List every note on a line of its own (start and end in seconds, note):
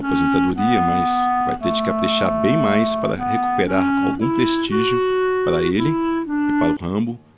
0.00 0.52 C#4
0.55 1.58 B3
1.59 3.15 A3
3.16 3.64 B3
3.64 4.16 C#4
4.18 4.68 E4
4.68 5.72 F#4
5.75 6.25 E4
6.25 6.77 D4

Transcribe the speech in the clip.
aposentadoria, mas vai ter de caprichar bem mais para recuperar algum prestígio para ele e para o Rambo